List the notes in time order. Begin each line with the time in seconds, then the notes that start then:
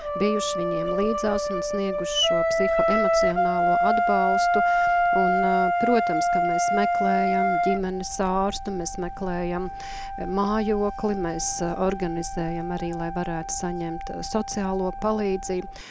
0.00 D5
2.22 E5
3.34 F5
7.78 G5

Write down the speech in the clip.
bijuši viņiem līdzās un snieguši šo psihoemocionālo atbalstu, un, protams, ka mēs meklējam ģimenes ārstu, mēs meklējam mājokli, mēs organizējam arī, lai varētu saņemt saņemt sociālo palīdzību.